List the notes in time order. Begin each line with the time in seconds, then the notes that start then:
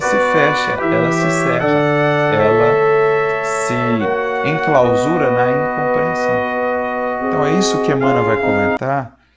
0.00 B3 F#4 B4 D5
0.78 E3 G4 E5
1.19 C#5
1.59 D3 A4 D5 F#5
2.36 A3 C#5 E5
3.99 A#3 F#4 F#5
4.80 B3 B4 D#5
7.19 C4 G#4
8.00 C#4 F4 F5
8.41 C4 D#4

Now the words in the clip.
se fecha, ela se cerra, ela se enclausura na incompreensão. Então é isso que Emmanuel vai comentar